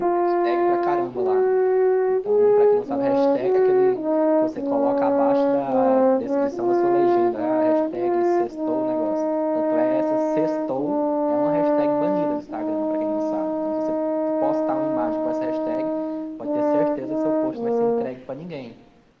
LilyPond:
\new Staff \with { instrumentName = "horn" } { \time 4/4 \tempo 4 = 106 f'2 fis'2 | gis'4 cis'4 fis'4 dis'4 | cis'2 c'4 cis'8 f'8~ | f'4 dis'4 f'4 dis'4~ |
dis'2. d'4~ | d'2 dis'2~ | dis'1~ | dis'4 d'4 dis'4 ais4 | }